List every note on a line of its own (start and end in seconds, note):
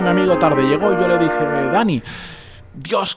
0.00 0.27 A#3
0.00 0.27 D4
0.00 0.28 D4
0.00 0.26 A#4
0.27 0.79 C4
0.27 0.51 C4
0.27 0.80 D#4
0.27 0.54 G#4
0.51 0.77 G#3
0.51 0.80 G4
0.81 1.86 A#3
0.81 1.87 A#3
0.81 1.86 D4
0.81 1.88 F4